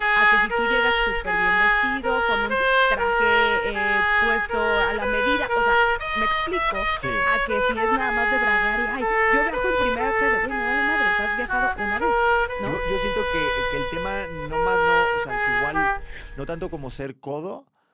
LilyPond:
\new Staff \with { instrumentName = "oboe" } { \time 4/4 \tempo 4 = 120 gis'4 ais'4. gis'4. | ais'4 c''4 ais'4. gis'8~ | gis'4 ais'4 b'4 ais'4 | dis''4 e''8 dis''8 cis''4 b'8 a'8 |
gis'2 a'4 b'4 | a'4 gis'2 fis'8 gis'8 | ais'4 b'2.~ | b'4 ais'4. gis'4 g'8 | }